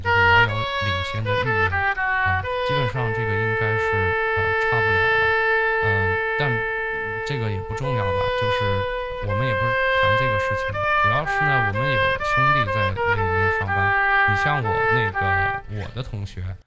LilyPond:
\new Staff \with { instrumentName = "oboe" } { \time 4/4 \tempo 4 = 123 ais'4 cis''4. b'8 a'8 g'8 | fis'4 b'4 a'2~ | a'1~ | a'1 |
b'2. c''4~ | c''2 d''4 g'4 | c''4 d''4 c''8 ais'8 a'4 | g'2 a'4 g'4 | }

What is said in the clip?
就是遥遥领先的预言啊。基本上这个应该是呃差不了了，嗯，但嗯这个也不重要吧？就是我们也不是谈这个事情的，主要是呢，我们有兄弟在那里面上班。你像我那个我的同学。